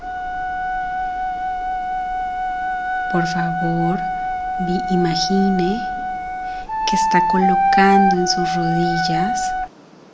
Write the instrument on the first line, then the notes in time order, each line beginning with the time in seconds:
flute
0.00 F#5
6.66 A5
7.40 G5
8.14 F#5